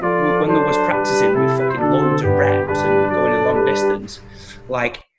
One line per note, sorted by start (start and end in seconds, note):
0.00 0.44 F3
0.00 0.45 F4
0.00 0.90 A4
0.00 0.46 D5
0.45 0.91 F#3
0.45 1.32 D4
0.45 0.91 C5
0.91 1.34 G3
0.91 1.75 G4
0.91 1.35 B4
1.32 1.78 C3
1.32 1.76 E4
1.32 1.57 A4
1.58 1.69 B4
1.69 1.80 C5
1.75 2.23 D3
1.75 1.98 D4
1.75 2.19 F#4
1.75 2.23 A4
2.00 2.22 C4
2.22 2.67 G2
2.22 2.66 B3
2.22 2.66 D4
2.22 2.67 G4
2.66 3.09 G3
2.66 4.01 D4
2.66 3.10 G4
2.66 3.10 B4
3.09 3.53 F#3
3.09 3.78 A4
3.09 3.54 D5
3.54 3.98 G3
3.54 3.99 B4
3.78 4.00 G4